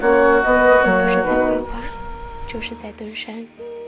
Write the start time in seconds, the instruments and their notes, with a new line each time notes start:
0.00 bassoon A#3, horn C#4, oboe F#4, flute C#5
0.42 bassoon B3, horn B3, flute D#5
0.83 bassoon F#3, horn A#3, flute C#5
1.23 bassoon B2, horn D#4, flute B4